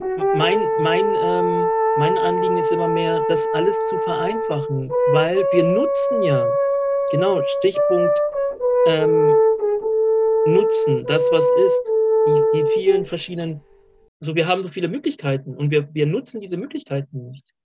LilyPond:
\new Staff \with { instrumentName = "horn" } { \time 4/4 \tempo 4 = 147 fis'8 g'8 a'2.~ | a'1~ | a'1 | b'4 cis''2.~ |
cis''2. d''4~ | d''8 cis''8 b'4 a'4. gis'8 | a'2. b'4~ | b'4 a'2~ a'8 g'8 | }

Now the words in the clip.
mein, mein, ähm, mein Anliegen ist immer mehr, das alles zu vereinfachen, weil wir nutzen ja Genau, Stichpunkt ähm, Nutzen, das, was ist, die, die vielen verschiedenen, also wir haben so viele Möglichkeiten und wir, wir nutzen diese Möglichkeiten nicht.